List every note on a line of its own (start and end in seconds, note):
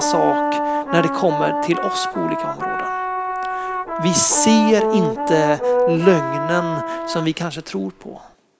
0.00 0.85 D4
0.85 1.27 C#4
1.27 1.70 D4
1.71 2.14 F#4
2.14 2.57 E4
2.60 3.87 F#4
3.87 4.30 E4
4.34 4.75 D4
4.75 5.15 A3
5.15 5.58 D4
5.59 5.99 B3
5.99 7.29 E4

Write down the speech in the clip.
sak när det kommer till oss på olika områden. Vi ser inte lögnen som vi kanske tror på.